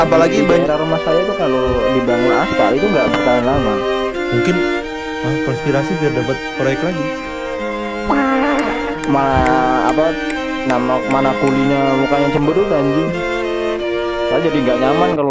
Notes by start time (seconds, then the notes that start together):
0.00 C4 D#4 G4 C5
0.69 B3 G4 D5
1.39 C4 D#5
1.74 C5
2.06 D4 F4 B4 F5
2.40 C4 D#4 C5
2.74 B3 D4 D5 G5
3.10 F5
3.42 C4 G4 D#5
3.48 C5
4.12 D4 F4 F5
4.48 A#4
4.82 D#4 G5
5.53 D#3
6.21 D#4
6.54 D4
6.89 C4 C5
7.24 A#3
7.58 G#3 F5
8.25 A#3 D4 A#4
8.95 D#3 D#4 G5
9.65 D#4
10.02 D4
10.33 C4 C5
10.69 A#3
11.02 G#3 F5
11.70 A#3 D4 A#4
12.41 G4 C5 D#5
13.11 A3 F4 F5
13.43 D#5
13.78 A#3 A#4 D5
14.47 C4 D#4 D#5
14.81 A4